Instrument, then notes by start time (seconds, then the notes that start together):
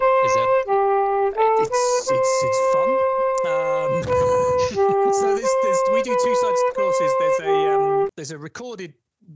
saxophone
0.00 C5
0.64 G4
1.34 A4
1.69 B4
2.06 C5
4.05 B4
4.72 G4
5.41 C5
6.05 B4
6.74 C5
7.41 G4